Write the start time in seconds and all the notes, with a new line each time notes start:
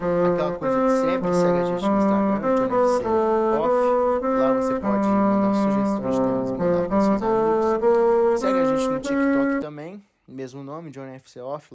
0.00 F3
0.61 C4
1.21 F3
1.81 G3
2.41 C4
2.69 B3
3.03 A3
3.61 B3
4.20 C4
4.82 G3
6.01 C3
6.58 F3
6.89 G3
7.20 A3
7.80 A#3
8.39 C4
9.03 C#4